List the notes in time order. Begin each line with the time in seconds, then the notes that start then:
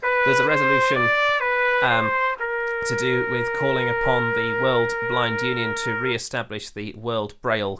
0.02 B4
0.48 C5
0.95 D5
1.40 B4
1.89 C5
2.39 A#4